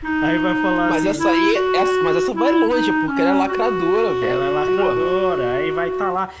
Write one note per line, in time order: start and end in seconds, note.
0.02 1.17 D#4
1.17 1.53 E4
1.53 2.30 F#4
2.33 2.70 E4
2.70 3.07 D#4
3.07 3.45 C#4
3.46 6.15 F#4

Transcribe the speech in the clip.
Aí vai falar Mas assim. essa aí, essa, mas essa vai longe, porque ela é lacradora, velho. Ela é Porra. lacradora, aí vai tá lá.